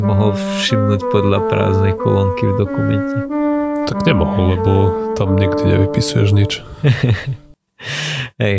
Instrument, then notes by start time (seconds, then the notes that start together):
bassoon
0.00 G3
0.68 C4
0.98 B3
1.33 A3
1.96 B3
2.63 C#4
3.28 D4
3.92 G3
4.54 A3
5.24 D3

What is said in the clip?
mohol všimnúť podľa prázdnej kolónky v dokumente? Tak nemohol, lebo tam nikdy nevypisuješ nič. hej,